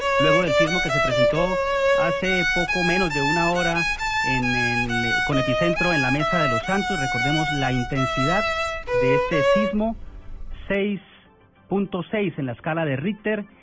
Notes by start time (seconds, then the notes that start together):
0.00 C#5
0.47 D5
0.67 F#5
0.89 E5
1.09 D5
1.35 C#5
2.23 F#5
2.68 G#5
3.09 A5
3.55 F#5
3.75 G#5
3.99 A5
4.42 G#5
4.89 F#5
5.31 D#5
5.75 G#5
6.19 E5
6.62 F#5
7.95 E5
8.86 B4
9.30 C#5